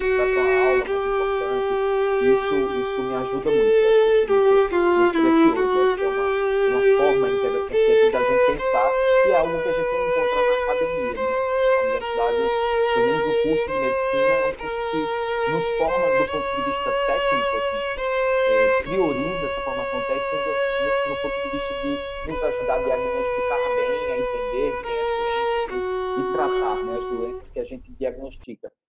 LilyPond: \new Staff \with { instrumentName = "violin" } { \time 4/4 \tempo 4 = 70 fis'4 g'2. | a'4 g'8 f'8 e'8 fis'8 g'4~ | g'4 a'8 b'8 c''4 b'4~ | b'4 c''4 ais'2 |
c''4 ais'4. c''8 cis''4~ | cis''4 c''4 cis''2~ | cis''2 b'2~ | b'4 ais'4 fis'2 | }